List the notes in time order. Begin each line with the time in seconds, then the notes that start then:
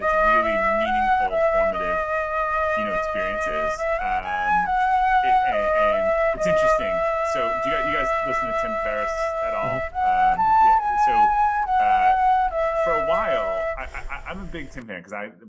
0.01 D#5
0.42 E5
0.85 F#5
1.29 E5
1.73 D#5
3.77 E5
3.98 F#5
4.24 G#5
4.65 F#5
5.51 D#5
5.92 E5
6.37 D#5
6.77 E5
9.92 F#5
10.36 A5
10.78 G#5
11.64 F#5
12.50 E5